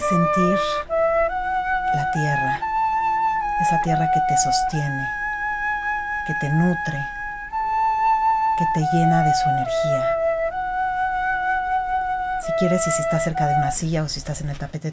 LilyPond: \new Staff \with { instrumentName = "flute" } { \time 4/4 \tempo 4 = 140 d''2 e''4 fis''4~ | fis''4 gis''4 a''2 | gis''4 fis''2 gis''4~ | gis''1~ |
gis''4. a''2~ a''8~ | a''8 fis''2 e''4.~ | e''8 fis''2.~ fis''8~ | fis''4 e''2 fis''4 | }